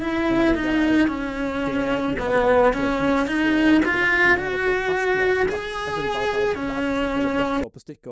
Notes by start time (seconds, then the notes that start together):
0.00 E4
0.55 D#4
1.07 C#4
2.19 B3
2.73 C#4
3.27 D#4
3.85 F4
4.37 F#4
5.48 G#4
6.55 C#4